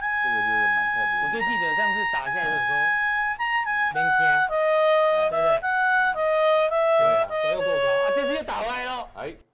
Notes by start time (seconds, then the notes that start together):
0.00 G#5
1.39 A#5
2.24 G#5
3.38 A#5
3.64 G#5
3.93 F#5
4.49 D#5
5.30 E5
5.61 F#5
6.14 D#5
6.69 E5
7.28 D#5
7.57 C#5